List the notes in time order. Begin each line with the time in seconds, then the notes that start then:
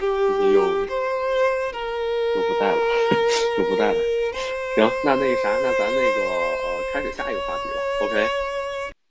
0.00 G4
0.88 C5
1.72 A#4
4.32 C5
7.17 C#5